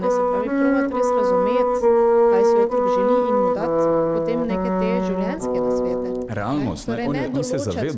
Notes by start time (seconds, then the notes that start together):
0.00 B3
0.44 C#4
0.91 B3
1.80 A#3
2.68 B3
3.56 E3
4.47 F#3
5.37 B2